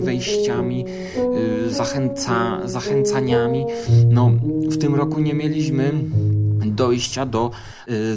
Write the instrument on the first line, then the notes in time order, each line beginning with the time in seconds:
tuba
0.00 F#3
0.26 G#3
0.55 F#3
1.15 B3
1.71 C#4
2.27 F#3
2.84 G#3
3.28 A#3
3.86 A#2
4.42 D#3
6.11 G#2